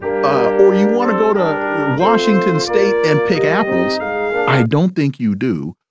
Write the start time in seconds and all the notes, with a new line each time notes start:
0.00 G3 A#3 D4 G4
1.01 C4 A4
1.30 D4 G4 A#4
1.98 A3 C4 F4 C5
2.66 A#3 D5
3.33 G3 G4 D#5
3.66 C4 D#4
3.99 G#3 G#4 F5
4.31 A#3 D4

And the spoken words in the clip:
uh, or you want to go to Washington State and pick apples, I don't think you do.